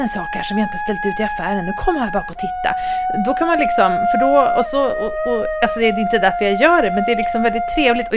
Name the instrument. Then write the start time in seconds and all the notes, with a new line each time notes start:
flute
0.00 G#5
2.35 F#5
3.49 F5
4.64 D#5
5.80 F5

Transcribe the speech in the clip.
en sak här som jag inte ställt ut i affären, nu kom här bak och titta. Då kan man liksom, för då, och så, och, och, alltså det är inte därför jag gör det, men det är liksom väldigt trevligt. Och